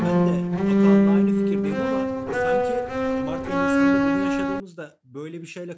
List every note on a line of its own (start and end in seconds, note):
0.00 0.56 F3
0.56 1.70 G3
1.70 2.28 C4
2.32 2.88 B3
2.88 3.46 C4
3.46 4.60 C#4